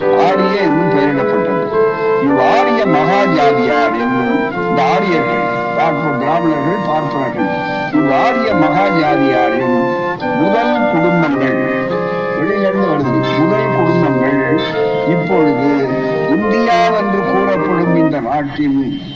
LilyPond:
<<
  \new Staff \with { instrumentName = "trumpet" } { \time 4/4 \tempo 4 = 106 g'8 a'8 b'2 c''4 | d''4 e''4 f''4 g''4 | f''2. ais''4~ | ais''4 g''4 e''4 f''4 |
g''4 a''4 g''4 f''4 | dis''4 d''2 c''4~ | c''2 f''2 | dis''2 d''4 c''8 d''16 dis''16 | }
  \new Staff \with { instrumentName = "horn" } { \time 4/4 d'4 g'4 b'4 a'4 | g'2 a'4 ais'4 | a'4 d''2.~ | d''2 c''4. b'8 |
c''2 d''2 | c''2 b'4 g'4~ | g'2 c''4 ais'8 gis'8 | g'4 c''8 a'8 ais'2 | }
  \new Staff \with { instrumentName = "trombone" } { \time 4/4 b8 c'8 d'4 e'2 | d'4 c'4. f'4 e'8 | f'1~ | f'4 d'4 g'4 f'4 |
g'4 f'4 d'2 | g'4 gis'4 g'8 f'8 dis'4~ | dis'2. d'4 | dis'4 f'2 g'8 dis'8 | }
  \new Staff \with { instrumentName = "tuba" } { \time 4/4 g2 gis4 a4 | b4 c'4 a8 d'8 ais8 c'8 | f4 ais2.~ | ais4 b4 c'4 d'4 |
e'4 f'4 b2 | c'4 f4 g4 c4~ | c4 c'8 ais8 a4 ais4 | c'8 ais8 a8 f8 ais8 c'8 dis'8 c'8 | }
>>